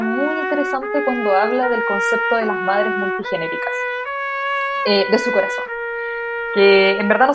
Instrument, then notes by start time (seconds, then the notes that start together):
trumpet
0.00 F#4
0.81 G#4
1.62 A#4
2.41 F#4
3.24 B4
4.05 C#5
4.85 B4
5.68 A#4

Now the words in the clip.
muy interesante cuando habla del concepto de las madres multigenéricas, eh, de su corazón. Que en verdad no